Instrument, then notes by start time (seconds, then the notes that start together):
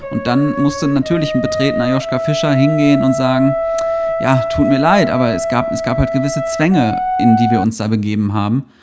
flute
0.00 C#5
1.01 D#5
1.99 E5
6.67 F#5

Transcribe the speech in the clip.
Und dann musste natürlich ein betretener Joschka Fischer hingehen und sagen, ja, tut mir leid, aber es gab, es gab halt gewisse Zwänge, in die wir uns da begeben haben.